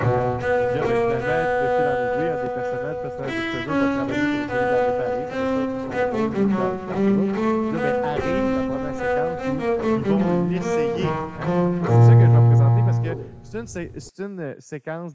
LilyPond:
\new Staff \with { instrumentName = "double bass" } { \time 4/4 \tempo 4 = 147 b,4 b4 ais4 b4~ | b1 | e'4 cis'4 d'4 b4~ | b4 c'4. b8 a8 g8 |
fis4 g4 a4 b4 | c'2 b4 c'8 ais8 | a8 g8 f4 ais4 dis4 | f4 ais,2. | }